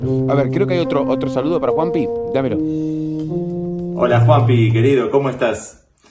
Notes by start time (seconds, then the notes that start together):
0.01 C3
0.81 C4
1.64 A#3
2.46 D#3
3.29 F3
4.11 A#2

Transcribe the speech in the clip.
¿no? A ver, creo que hay otro, otro saludo para Juanpi. Dámelo. Hola Juanpi, querido, ¿cómo estás?